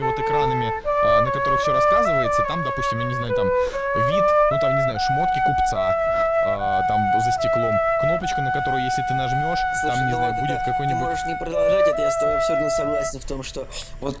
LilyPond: \new Staff \with { instrumentName = "flute" } { \time 4/4 \tempo 4 = 146 a'2 d''4 cis''4 | d''4 e''8 d''8 cis''2 | b'4 cis''4 d''4 e''4 | fis''2 e''2 |
fis''2 e''2 | fis''1~ | fis''1 | d''4 e''2. | }